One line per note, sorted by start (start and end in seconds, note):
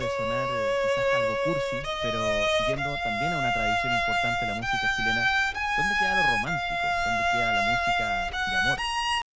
0.00 1.83 C#5
1.83 2.76 D#5
2.77 4.62 F5
4.62 5.54 G5
5.54 6.46 G#5
6.46 8.31 F5
8.32 8.77 F#5
8.77 9.22 A#5